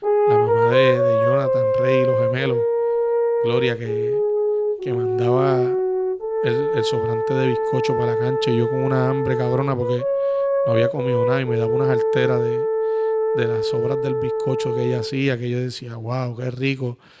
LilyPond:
\new Staff \with { instrumentName = "horn" } { \time 4/4 \tempo 4 = 126 gis'4 ais'8 c''8 cis''4 c''4~ | c''4 ais'2. | gis'2 fis'2~ | fis'4 a'2.~ |
a'1~ | a'8 b'8 cis''2 b'4 | a'1~ | a'1 | }